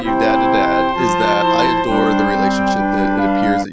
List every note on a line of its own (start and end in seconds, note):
0.00 0.94 C3
0.00 0.91 E4
0.00 2.77 C5
0.00 0.94 G5
0.93 1.87 F3
0.93 1.38 F4
0.93 1.85 A5
1.39 1.84 E4
1.85 3.65 G3
1.85 2.30 D4
1.85 3.18 G5
2.30 2.76 C4
2.76 3.65 D4
2.76 3.65 B4
3.18 3.63 F5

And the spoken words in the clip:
you, dad to dad, is that I adore the relationship that it appears that